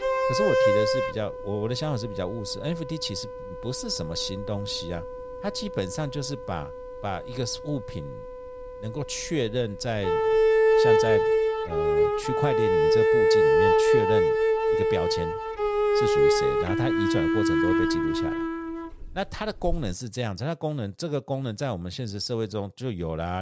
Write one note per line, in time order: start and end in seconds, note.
0.00 1.11 C5
1.11 9.99 B4
10.02 11.68 A4
11.68 12.22 G#4
12.22 15.56 A4
15.56 16.67 G#4
16.67 18.89 E4